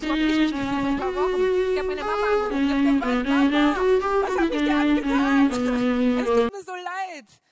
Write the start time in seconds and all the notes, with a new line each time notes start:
0.02 D#4
0.51 C#4
0.99 F#4
2.00 G#4
2.50 C#4
3.03 B3
3.25 C#4
3.50 D4
3.75 F#4
4.00 G4
4.27 F#4
4.39 E4
4.51 D4
5.02 C#4
5.50 B3
6.25 A#3